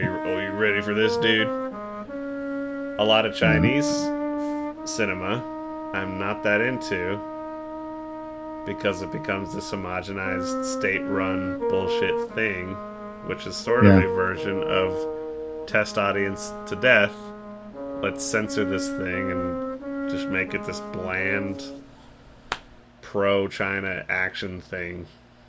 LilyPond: \new Staff \with { instrumentName = "bassoon" } { \time 4/4 \tempo 4 = 88 dis'4 gis8 ais8 c'8 gis8 cis'4~ | cis'4 d'2 dis'4~ | dis'1~ | dis'2. c'4 |
cis'4 ais4 gis2 | ais4 dis2 gis4~ | gis2 cis4 cis'4 | c'4 cis'4 gis4 cis4 | }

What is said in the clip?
You, oh, you ready for this, dude? A lot of mm-hmm. Chinese f- cinema, I'm not that into because it becomes this homogenized state-run bullshit thing, which is sort of a version of test audience to death. Let's censor this thing and just make it this bland pro-China action thing.